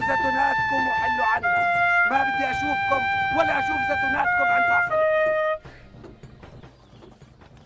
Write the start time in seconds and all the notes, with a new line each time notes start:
0.00 A5
1.42 F5
2.12 G5
4.23 F5
4.90 D#5